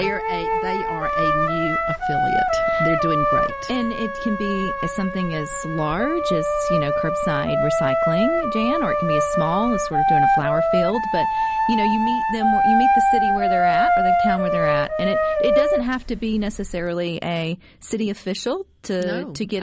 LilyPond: \new Staff \with { instrumentName = "flute" } { \time 4/4 \tempo 4 = 121 a'2 d''4 e''4 | fis''4 e''4 d''4 cis''4~ | cis''1 | d''2. e''4~ |
e''4 d''2. | g''4 e''4 a''2~ | a''4 g''2 f''4~ | f''4 d''4 dis''4 d''4 | }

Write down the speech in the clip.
they're a they are a new affiliate. They're doing great And it can be something as large as, you know, curbside recycling, Jan, or it can be as small as sort of doing a flower field. But, you know, you meet them, you meet the city where they're at or the town where they're at. And it, it doesn't have to be necessarily a city official to, No, to get